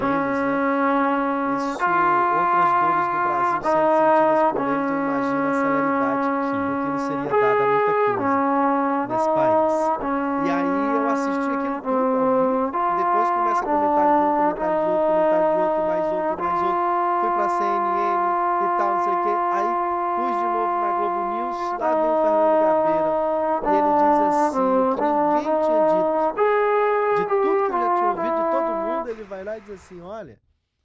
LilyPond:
\new Staff \with { instrumentName = "trombone" } { \time 4/4 \tempo 4 = 66 cis'2 f'2 | dis'4 cis'2. | gis'4 cis'4 dis'4 cis'4~ | cis'4 c'4 f'4 d'4 |
dis'2 f'2~ | f'1 | dis'2 d'4 c'8 d'8 | dis'4 gis'4 g'8 f'8 e'4 | }